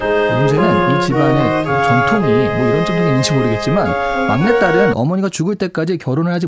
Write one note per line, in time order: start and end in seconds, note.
0.00 0.57 G#3
0.00 0.54 D#4
0.00 1.09 G#4
0.00 0.54 C5
0.56 1.11 F3
0.56 1.10 F4
0.56 1.11 C#5
1.10 1.66 D#3
1.10 1.64 F#4
1.10 1.37 A#4
1.10 1.66 D#5
1.38 1.65 C5
1.64 2.20 C#3
1.64 4.39 G#4
1.64 2.20 C#5
1.64 2.20 F5
2.20 3.85 G#3
2.20 3.85 C5
2.20 3.83 D#5
3.83 4.13 C#4
3.83 4.94 C#5
3.83 4.38 F5
4.13 4.41 C4
4.39 4.94 A#3
4.39 4.94 A#4
4.39 4.94 F#5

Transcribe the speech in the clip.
문제는 이 집안의 전통이 뭐 이런 전통이 있는지 모르겠지만 막내딸은 어머니가 죽을 때까지 결혼을 하지